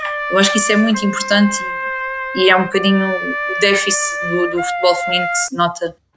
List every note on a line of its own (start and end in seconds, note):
0.00 0.91 D5
0.93 2.72 C5
2.72 4.54 D5
4.57 5.48 F5